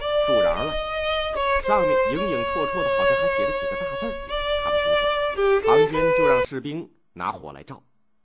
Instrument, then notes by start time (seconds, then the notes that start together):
violin
0.00 D5
0.56 D#5
1.35 C#5
1.62 C5
2.15 C#5
4.28 D5
5.35 G4
5.62 A4
5.93 B4